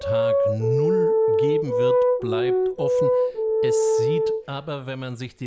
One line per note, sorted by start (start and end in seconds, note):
0.00 0.55 C#5
0.59 1.66 A4
1.66 2.19 B4
2.19 2.74 F#4
2.77 3.32 B4
3.35 4.45 A4